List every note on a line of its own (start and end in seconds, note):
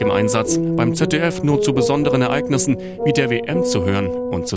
0.00 0.47 B3
0.47 0.97 E3
0.99 1.49 F#3
1.49 1.74 G#3
1.76 2.01 A#3
2.01 2.50 B3
2.50 2.98 F#3
2.98 3.48 A#3
3.52 4.50 B3